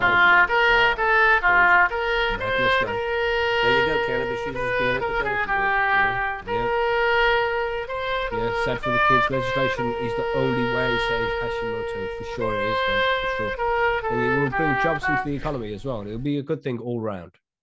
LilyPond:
\new Staff \with { instrumentName = "oboe" } { \time 4/4 \tempo 4 = 126 f'4 ais'4 a'4 f'4 | ais'4 c''4 ais'2~ | ais'4. b'4 ais'8 gis'8 g'8~ | g'4. ais'2~ ais'8~ |
ais'8 c''4 ais'4 d''4 c''8~ | c''8 ais'2.~ ais'8~ | ais'2 c''2~ | c''8 ais'4 a'4 g'4 fis'8 | }